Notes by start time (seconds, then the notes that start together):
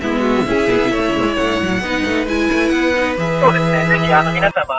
0.00 G#3 B3 E4 E5
0.19 F#4
0.45 C#4 E4 G#4
0.70 B3
0.91 A3 C#5
1.14 G#3
1.35 A3 F#5
1.61 F#3
1.80 B3 D#4 B4
2.04 A3
2.26 G#3 E4 G#5
2.52 A3
2.68 B3 F#5
2.95 D#4
3.16 E3 G#4 E5